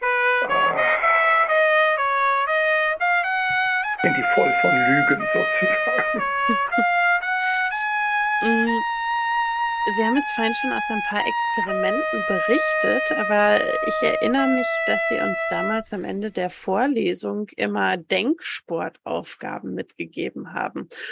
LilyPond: \new Staff \with { instrumentName = "trumpet" } { \time 4/4 \tempo 4 = 121 b'4 cis''8 dis''8 e''4 dis''4 | cis''4 dis''4 f''8 fis''4~ fis''16 gis''16 | fis''8 f''2 dis''4.~ | dis''8 cis''4 f''4 fis''4 gis''8~ |
gis''4. ais''2~ ais''8~ | ais''8 gis''2 ais''4 dis''8~ | dis''1~ | dis''4 e''2. | }